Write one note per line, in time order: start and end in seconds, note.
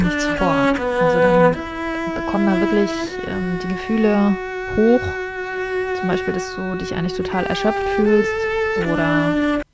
0.02 0.38 D4
0.38 0.76 C#4
0.77 1.53 B3
1.53 3.07 E4
3.08 7.31 F#4
7.32 8.05 G4
8.05 8.82 A4
8.84 9.61 D4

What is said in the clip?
nichts vor. Also dann kommen da wirklich ähm, die Gefühle hoch. Zum Beispiel, dass du dich eigentlich total erschöpft fühlst oder